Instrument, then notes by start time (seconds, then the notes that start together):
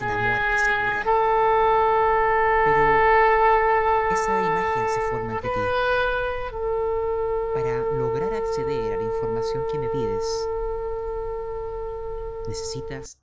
oboe
0.00 G#4
1.05 A4
5.43 B4
6.51 A4